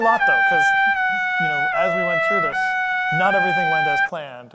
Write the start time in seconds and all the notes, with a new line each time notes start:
0.00 A5
0.19 G5
0.95 F#5
1.73 E5
2.51 F#5
3.29 G5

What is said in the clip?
lot though, because you know, as we went through this, not everything went as planned,